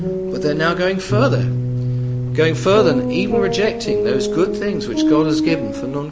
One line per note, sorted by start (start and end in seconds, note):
0.00 1.09 F#3
1.09 2.73 B2
2.73 3.28 B3
3.30 3.83 A#3
3.83 4.92 G#3
4.92 5.46 D#4
5.46 5.98 C#4